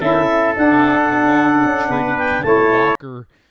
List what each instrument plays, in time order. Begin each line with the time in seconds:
0.00 tuba C#4, saxophone E4, trumpet A4, clarinet E5
0.55 saxophone D4, tuba D4, clarinet F#5
1.65 tuba C#4
1.88 tuba B3, trumpet B4
2.18 clarinet G5
2.42 tuba A3, saxophone E4, trumpet C#5, clarinet A5